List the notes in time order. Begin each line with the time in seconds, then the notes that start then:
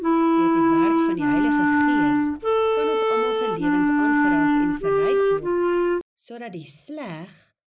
0.00 E4
1.16 D4
2.42 A4
3.58 D4
4.80 G4
5.41 F4